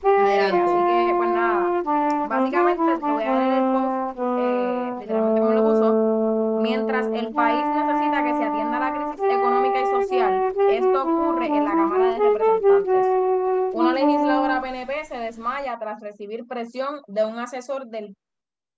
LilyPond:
\new Staff \with { instrumentName = "saxophone" } { \time 4/4 \tempo 4 = 131 g'4 f'2. | d'4 c'8 f'8 e'8 d'8 c'4~ | c'4 b2 a4~ | a1 |
d'1 | g'2 fis'4 g'8 fis'8 | e'4 d'8 e'8 fis'8 gis'8 a'8 g'8 | fis'2 e'8 d'4. | }